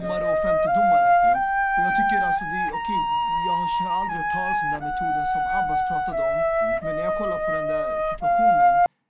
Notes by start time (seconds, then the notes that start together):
0.00 D#5
0.67 F5
1.34 G5
2.36 G#5
2.72 A#5
4.08 G#5
4.79 F#5
6.11 E5
6.81 D#5
8.20 F5